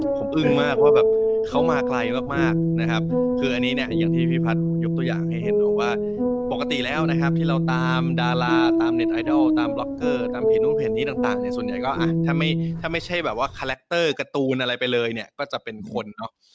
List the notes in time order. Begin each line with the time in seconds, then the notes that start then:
0.00 C#4
0.42 B3
0.73 A3
1.52 B3
2.34 E3
3.09 B3
3.90 E3
5.41 G#3
6.17 B3
6.93 E3
8.47 E4
9.23 D#4
9.61 C#4
10.01 B3
10.39 A3
11.15 B3
11.95 E3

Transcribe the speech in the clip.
ผมอึ้งมากว่าแบบเขามาไกลมากๆนะครับคืออันนี้เนี่ยอย่างที่พี่พัฒยกตัวอย่างให้เห็นเนาะว่า ปกติแล้วนะครับ ที่เราตามดาราตามเน็ตไอดอลตามบล็อกเกอร์ตามเพจนู้นเพจนี้ต่างๆเนี่ยส่วนใหญ่ก็อะถ้าไม่ถ้าไม่ใช่แบบว่า character การ์ตูนอะไรไปเลยเนี่ยก็จะเป็นคนเนาะ